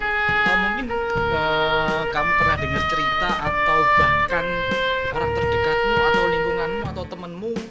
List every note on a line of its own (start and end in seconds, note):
0.00 0.83 G#4
0.88 2.15 A#4
2.15 2.56 D5
2.56 3.42 D#5
3.43 4.29 D5
4.29 5.14 C5
5.14 6.85 A#4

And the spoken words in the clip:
eh, mungkin eh, kamu pernah dengar cerita atau bahkan orang terdekatmu atau lingkunganmu atau temenmu